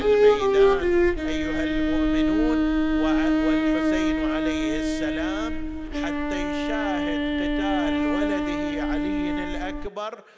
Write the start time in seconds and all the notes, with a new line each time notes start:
0.00 G#4
0.39 G4
0.80 F4
1.16 D#4
5.92 D4